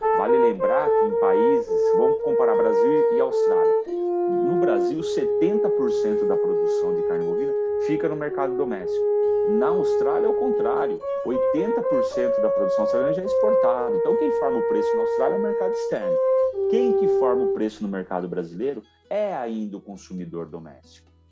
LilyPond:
\new Staff \with { instrumentName = "horn" } { \time 4/4 \tempo 4 = 109 a'8 ais'8 c''8 a'8 ais'4 a'4 | ais'2 a'4 f'4~ | f'4 gis'2.~ | gis'2. fis'4 |
gis'1 | cis''8 c''8 ais'8 c''8 cis''2 | c''4 ais'2.~ | ais'4 c''4 g'2 | }